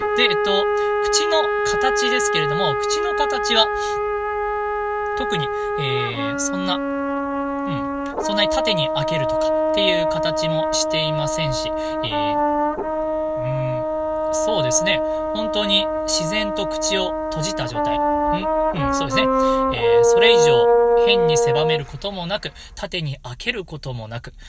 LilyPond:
\new Staff \with { instrumentName = "trombone" } { \time 4/4 \tempo 4 = 88 gis'1~ | gis'1~ | gis'4 cis'2. | dis'1~ |
dis'4.~ dis'16 d'4 dis'4~ dis'16~ | dis'1~ | dis'2 d'4 dis'8 cis'8 | c'4 ais2. | }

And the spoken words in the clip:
で、えっと、口の形ですけれども、口の形は、特に、えー、そんな、うん、そんなに縦に開けるとかっていう形もしていませんし、えー、うん、そうですね。本当に自然と口を閉じた状態。うん、うん、そうですね。えー、それ以上、変に狭めることもなく、縦に開けることもなく、